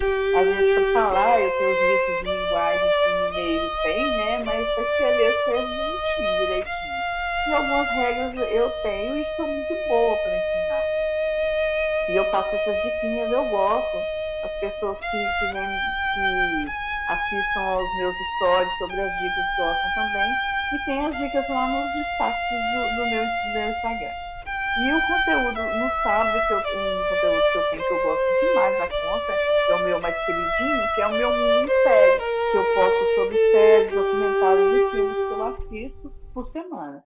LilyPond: \new Staff \with { instrumentName = "violin" } { \time 4/4 \tempo 4 = 54 g'4 c''4 d''4 dis''4 | d''4 dis''4 f''4. dis''8~ | dis''1~ | dis''4. f''8 g''4 gis''4 |
ais''4 g''2 f''4~ | f''2 g''4 e''4 | d''4 c''4 d''4 e''4 | d''8 c''8 ais'4 a'8 g'4. | }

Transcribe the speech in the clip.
às vezes para falar eu tenho os vícios de linguagem que o mineiro tem, né? Mas para escrever eu escrevo bonitinho, direitinho e algumas regras eu tenho e sou muito boa para ensinar. E eu passo essas diquinhas, eu gosto. As pessoas que, que, vem, que assistam aos meus stories sobre as dicas gostam também. E tem as dicas lá nos destaques do, do, meu, do meu Instagram. E o conteúdo no sábado, que eu, um conteúdo que eu tenho que eu gosto demais da conta, é o meu mais queridinho, que é o meu Mundo em Série, que eu posto sobre séries, documentários e filmes que eu assisto por semana.